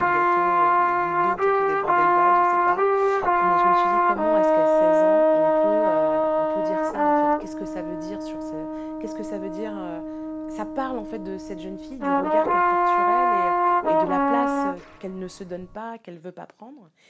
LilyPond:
\new Staff \with { instrumentName = "trombone" } { \time 4/4 \tempo 4 = 130 f'2. g'4 | f'2 g'4 f'4~ | f'4 dis'2.~ | dis'2. d'4 |
dis'1~ | dis'1~ | dis'2 cis'8 dis'8 f'4~ | f'2 dis'8 cis'4. | }